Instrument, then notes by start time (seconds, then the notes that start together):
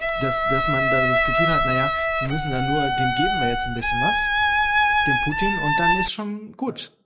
violin
0.00 E5
2.29 F#5
3.81 G#5
5.30 A5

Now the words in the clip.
dass, dass man da das Gefühl hat, naja, wir müssen da nur, dem geben wir jetzt ein bisschen was, dem Putin, und dann ist schon gut.